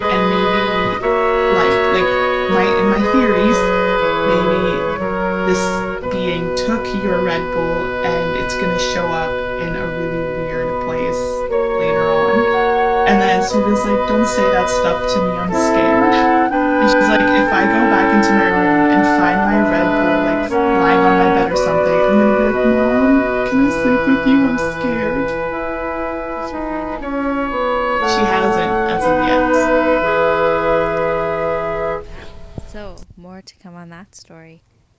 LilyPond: <<
  \new Staff \with { instrumentName = "flute" } { \time 4/4 \tempo 4 = 60 dis''4 e''4 dis''2 | cis''2 dis''2~ | dis''2.~ dis''8 cis''8~ | cis''8 fis''4 dis''2 e''8 |
fis''8 g''2 fis''4 e''8~ | e''8 fis''4 d''4 dis''4 gis''8~ | gis''1 | fis''4. e''2~ e''8 | }
  \new Staff \with { instrumentName = "oboe" } { \time 4/4 b'4 cis''2 b'4~ | b'4 ais'4 b'2~ | b'2.~ b'8 cis''8~ | cis''4. b'2 a'8~ |
a'8 b'4 a'2 b'8~ | b'8 cis''4 b'2~ b'8~ | b'2. cis''4~ | cis''4 b'2. | }
  \new Staff \with { instrumentName = "clarinet" } { \time 4/4 gis'4 fis'2 gis'4~ | gis'4 fis'2.~ | fis'1~ | fis'2.~ fis'8 e'8~ |
e'8 d'4 e'4 d'4.~ | d'8 cis'4 fis'2 e'8~ | e'1~ | e'4 dis'4 gis'2 | }
  \new Staff \with { instrumentName = "bassoon" } { \time 4/4 gis4 ais4 b8 ais8 gis8 fis8 | e4 fis4 b,2~ | b,2~ b,8 b4 ais8~ | ais4. b2 c'8~ |
c'8 b4 cis'4 d'4 gis8~ | gis8 ais4 b4 b,4 e8~ | e4. e'4 dis'8 cis'8 b8 | a4 b4 e2 | }
>>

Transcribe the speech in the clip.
And maybe, like, like my, in my theories, maybe this being took your Red Bull and it's gonna show up in a really weird place later on. And then Sylvia's like, Don't say that stuff to me, I'm scared. And she's like, If I go back into my room and find my Red Bull like lying on my bed or something, I'm gonna be like, Mom, can I sleep with you? I'm scared. Did she find it? She hasn't as of yet. Mm. Wow. So, more to come on that story.